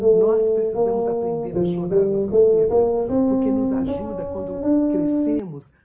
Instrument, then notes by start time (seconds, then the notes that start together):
tuba
0.00 A3
0.74 A#3
1.54 F3
1.90 G3
2.31 A3
2.70 A#3
3.09 C4
3.86 C#4
4.63 D4